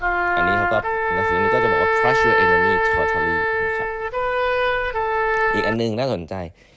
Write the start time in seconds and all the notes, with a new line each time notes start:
0.00 F4
0.82 A4
4.12 B4
4.93 A4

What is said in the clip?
อันนี้เขาก็ หนังสือเล่มนี้ก็จะบอกว่า crush your enemy totally นะครับ อีกอันนึงน่าสนใจ